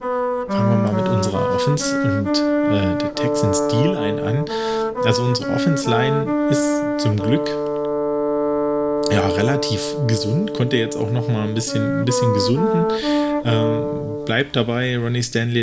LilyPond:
\new Staff \with { instrumentName = "bassoon" } { \time 4/4 \tempo 4 = 134 b4 g4 fis4 b4 | cis'4 d'2 d4~ | d2 a4 b4 | cis'4 a4 d'2 |
d1~ | d1~ | d2 cis'4 b4 | a4 d'4 d2 | }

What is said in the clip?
fangen wir mal mit unserer Offense und äh, der Texans D-Line an. Also unsere Offense-Line ist zum Glück ja, relativ gesund, konnte jetzt auch noch mal ein bisschen, ein bisschen gesunden. Ähm, bleibt dabei Ronnie Stanley,